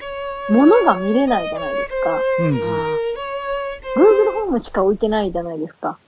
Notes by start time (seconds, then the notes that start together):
0.00 C#5
1.27 D#5
1.57 C#5
1.89 C5
2.51 A#4
3.15 C#5
3.82 C5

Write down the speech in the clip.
物が見れないじゃないですか。うん。うんあ Google ホームしか置いてないじゃないですか。